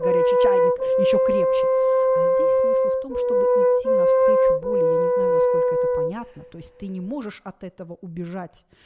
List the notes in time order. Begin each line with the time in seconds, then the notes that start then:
0.00 B4
0.78 C5
3.09 B4
3.84 C5
4.62 B4